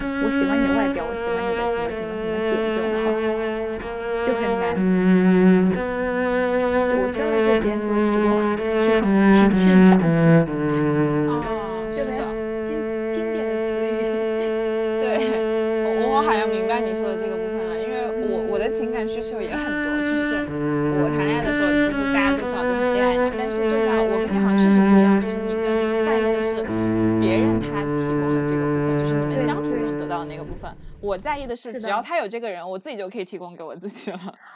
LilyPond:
\new Staff \with { instrumentName = "cello" } { \time 4/4 \tempo 4 = 63 cis'4 ais4 a2 | ais4 fis4 b4. a8 | gis4 a8 g8 fis8 e8 d4 | a1~ |
a1~ | a8 d'4 d4 d'8 cis'8 b8~ | b8 a4 g4 a4. | a,4 d2. | }